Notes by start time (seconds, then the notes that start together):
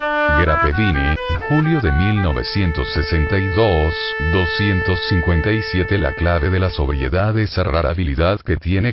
0.00 D4
0.45 E4
0.71 F#4
0.93 G4
1.15 B4
1.40 A4
1.63 G4
1.83 F#4
2.15 G4
2.27 A4